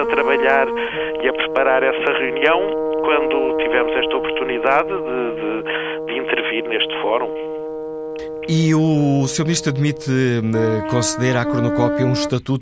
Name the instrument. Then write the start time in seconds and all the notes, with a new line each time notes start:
bassoon
0.00 A#3
0.92 D#3
10.51 D#4
11.41 D4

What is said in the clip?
a trabalhar e a preparar essa reunião quando tivemos esta oportunidade de, de, de intervir neste fórum. E o Sr. Ministro admite hum, conceder à cronocópia um estatuto